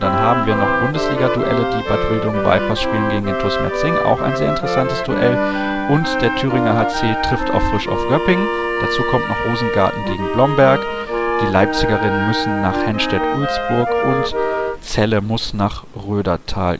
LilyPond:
<<
  \new Staff \with { instrumentName = "flute" } { \time 4/4 \tempo 4 = 130 g'4 c''4 e''8 d''8 e''8 f''8 | d''2 c''4 e''4 | d''4 e''4 f''8 e''8 d''4 | g''2 f''4 g''4 |
a''4 ais''2.~ | ais''1 | gis''4 g''2. | gis''8 g''8 f''2 dis''4 | }
  \new Staff \with { instrumentName = "oboe" } { \time 4/4 e'4 g'4 c''8 b'8 c''4~ | c''4 b'4 g'4 c''4 | d''4 c''8 e''8 d''8 c''8 b'4~ | b'4 c''4 ais'2 |
c''4 d''2.~ | d''2 dis''2 | d''4 ais'2. | dis''2 d''4 ais'4 | }
  \new Staff \with { instrumentName = "clarinet" } { \time 4/4 c'2 g'8 f'8 g'4 | a'4 g'8 f'8 e'4 g'4~ | g'2 a'4 d'4~ | d'4 dis'4 f'4 dis'4~ |
dis'4 f'2. | ais'4.~ ais'16 f'16 g'8 gis'8 ais'4 | f'4 dis'2~ dis'8 f'8 | dis'4 c''4 ais'8 gis'8 g'4 | }
  \new Staff \with { instrumentName = "bassoon" } { \time 4/4 c'4 e4 d4 c4 | f4 g4 c4 c'4 | b4 c'4 f4 g4~ | g4 c'4 d'4 dis'4 |
c'4 ais2.~ | ais4.~ ais16 g16 dis'4 g8 gis8 | ais4 dis2 dis'8 d'8 | c'8 ais8 gis4 ais4 dis4 | }
>>